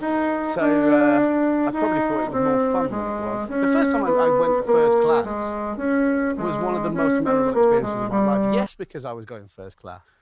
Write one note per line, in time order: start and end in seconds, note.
0.00 0.58 D#4
0.60 1.73 D4
1.73 2.30 D#4
2.32 2.90 C4
2.90 3.48 G#3
3.48 4.04 C#4
4.04 4.62 B3
4.66 5.23 A#3
5.24 5.77 G#3
5.77 6.34 C#4
6.37 6.93 G#3
6.93 7.22 C#4
7.25 7.53 C4
7.53 7.81 A#3
7.81 8.10 G#3
8.10 8.66 G3